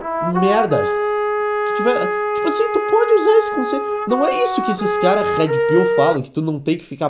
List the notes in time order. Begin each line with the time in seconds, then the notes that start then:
0.00 E4
0.34 F#4
0.69 G#4
4.09 F#4
4.78 G#4
5.47 A#4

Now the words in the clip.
merda que tiver. Tipo assim, tu pode usar esse conceito. Não é isso que esses caras Red Pill falam, que tu não tem que ficar